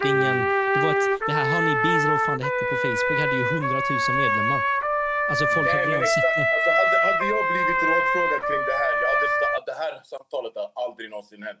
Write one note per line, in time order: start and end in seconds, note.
0.00 1.19 G4
1.21 2.41 A4
2.42 3.61 B4
3.61 4.81 C#5
4.82 6.00 D5
6.00 7.20 E5
7.20 8.40 C5
8.42 9.58 D5